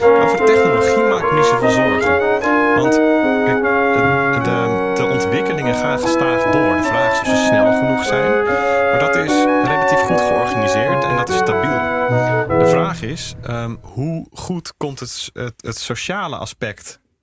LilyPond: <<
  \new Staff \with { instrumentName = "trumpet" } { \time 4/4 \tempo 4 = 149 f''2. cis''4 | dis''4 f''8 fis''8 gis''4 fis''4~ | fis''4 f''2 fis''4~ | fis''2. gis''4~ |
gis''4 a''4 gis''4 fis''4~ | fis''4 f''2 fis''8 gis''8 | a''4 gis''2. | fis''2. e''4 | }
  \new Staff \with { instrumentName = "horn" } { \time 4/4 ais'4 c''2 ais'4~ | ais'8 gis'4. ais'2 | gis'2. ais'4~ | ais'2 b'2~ |
b'4 cis''4 dis''2 | c''4 cis''2 b'4 | cis''4 d''4 cis''4. b'8 | a'4 b'4. a'8 gis'4 | }
  \new Staff \with { instrumentName = "trombone" } { \time 4/4 cis'4 c'2 f'4 | dis'4 cis'8 dis'8 f'4 dis'4~ | dis'4 cis'2.~ | cis'2 dis'4 e'4~ |
e'2 dis'2 | gis'2. fis'4~ | fis'2. f'4 | fis'8 e'4. dis'4 b4 | }
  \new Staff \with { instrumentName = "tuba" } { \time 4/4 ais4 a2 ais4 | c'4 cis'4 d'4 dis'4 | c'4 cis'4 cis4 fis4~ | fis2 b4 e'4 |
dis'4 cis'4 c'2 | gis4 cis'2 d'4 | cis'4 b4 cis'4 cis4 | fis4 b4 b,4 e4 | }
>>